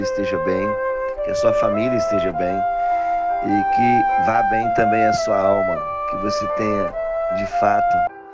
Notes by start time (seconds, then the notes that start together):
0.00 C5
1.16 D5
1.73 E5
2.32 F5
3.47 G5
4.63 F5
5.17 E5
5.75 D5
6.91 E5
7.51 F5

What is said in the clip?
esteja bem, que a sua família esteja bem e que vá bem também a sua alma, que você tenha, de fato,